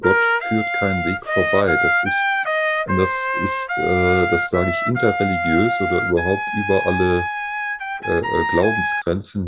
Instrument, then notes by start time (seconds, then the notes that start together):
trumpet
0.03 A#4
0.40 F5
1.25 D#5
1.66 F5
2.05 G5
2.45 D#5
2.88 C5
3.68 F5
4.52 E5
4.94 F5
6.16 G#5
7.79 G5
8.02 G#5
8.22 A#5
8.62 G#5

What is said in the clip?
Gott führt kein Weg vorbei. Das ist und das ist, äh, das sage ich interreligiös oder überhaupt über alle äh, äh, Glaubensgrenzen